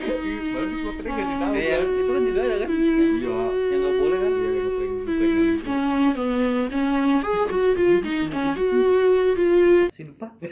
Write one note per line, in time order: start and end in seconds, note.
0.00 1.06 D#4
1.06 1.60 C#4
1.62 2.67 F#4
2.67 3.21 E4
3.21 5.06 F#4
5.06 5.60 E4
5.65 6.15 C#4
6.15 6.68 B3
6.71 7.22 C#4
7.22 7.49 G#4
7.50 7.75 F#4
7.75 8.02 F4
8.03 8.29 D#4
8.32 8.55 C#4
8.55 9.36 F#4
9.36 9.89 F4